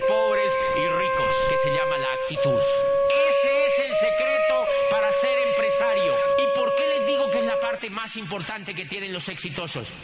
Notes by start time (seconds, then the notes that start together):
0.00 C5
2.34 C#5
3.89 D#5
4.66 C#5